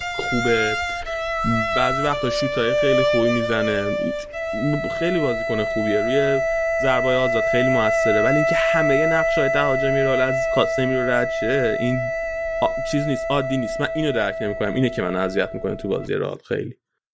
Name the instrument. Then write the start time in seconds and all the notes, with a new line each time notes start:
violin
0.00 F5
1.05 E5
2.11 D5
4.32 E5